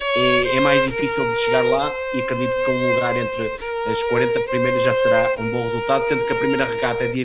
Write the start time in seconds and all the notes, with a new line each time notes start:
0.00 C#5
0.43 C5
0.89 A#4
1.79 C5
3.60 A#4
4.47 C5
5.36 A#4